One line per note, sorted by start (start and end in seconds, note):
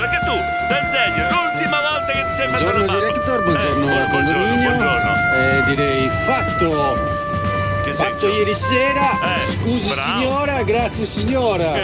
0.00 1.90 F5
1.93 2.88 E5
2.90 3.86 D5
3.87 4.79 G5
4.79 5.74 F5
5.76 6.71 E5
6.71 8.61 D5
8.61 9.56 C5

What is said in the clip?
Anche tu, Danzegno, l'ultima volta che ti sei fatto Buongiorno la barba. Director, buongiorno Eh, buongiorno, buongiorno. Eh, direi fatto. Che fatto senso? ieri sera. Eh, Scusi bravo. signora, grazie signora.